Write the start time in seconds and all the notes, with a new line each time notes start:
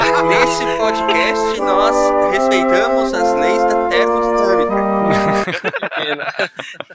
0.00 E3 E4 G#4 B4
0.78 A3 A4 C5
1.56 B3 D4 G4 D5
2.31 C4 E5
3.11 A3 F4 F5
3.90 A#3 D5
4.67 G3 G4 D#5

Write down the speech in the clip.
Nesse podcast, nós respeitamos as leis da termodinâmica. Pena.